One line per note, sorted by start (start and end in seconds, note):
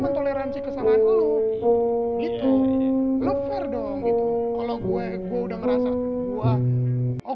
0.00 0.80 C#4
0.80 1.60 A3
1.61 2.41 A#3
2.41 3.21 C4
3.24 4.01 C#4
4.01 4.81 A#3
4.82 5.62 F#3
5.62 6.42 B3
6.42 7.20 B2